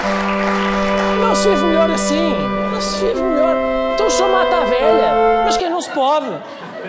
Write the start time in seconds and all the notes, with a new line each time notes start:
0.00 G3 G4 B4 D5
3.11 C4 C5 E5
3.97 B3
4.79 A3 A4 F5